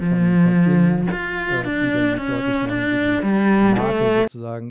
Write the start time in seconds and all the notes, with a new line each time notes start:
0.00 F3
1.11 F4
1.64 D4
2.17 C#4
2.69 D4
3.22 G3
3.78 A3